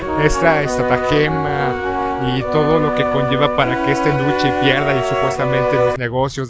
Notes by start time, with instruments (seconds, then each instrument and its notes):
0.00 cello A#3, saxophone D#4, violin F#4, flute C#5
0.31 saxophone C#4
0.62 saxophone B3, cello B3, flute D#5
1.22 cello A#3, saxophone C#4, flute F#5
1.53 saxophone B3
1.79 saxophone C#4
2.39 cello B3, saxophone B3, flute D5
3.56 cello C#4, saxophone E4, violin B4, flute F#5
4.19 cello D4, saxophone F#4
4.75 cello A#3, violin C#5, flute E5
5.35 cello B3, violin B4, flute D5